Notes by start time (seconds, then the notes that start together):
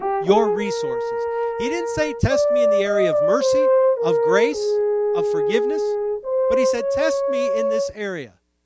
0.00 G4
0.30 G#4
0.55 A#4
2.28 D5
2.85 D#5
3.12 D5
3.40 C5
3.96 A#4
4.51 G#4
6.23 C5
6.76 C#5